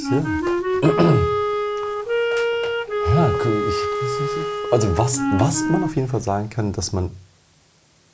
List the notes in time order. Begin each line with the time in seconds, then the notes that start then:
0.00 C#4
0.21 D#4
0.41 F4
0.60 F#4
0.81 G#4
2.05 A#4
2.87 G#4
5.12 C#4
5.50 D#4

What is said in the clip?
ja. Ja, guck, ich, also was, was man auf jeden Fall sagen kann, dass man,